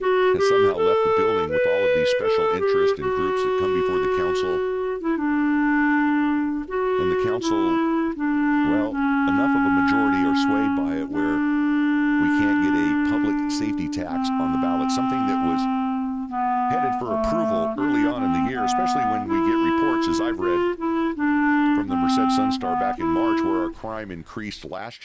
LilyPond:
\new Staff \with { instrumentName = "clarinet" } { \time 4/4 \tempo 4 = 81 fis'8 g'8 a'4 b'4 a'8 g'8 | fis'2~ fis'8. e'16 d'4~ | d'4 fis'4 e'4 d'4 | cis'2. d'4~ |
d'2. c'4~ | c'2 b4 a4 | d'8 c'8 b4 e'4. f'8 | e'8 d'4 c'4 b8 e'4 | }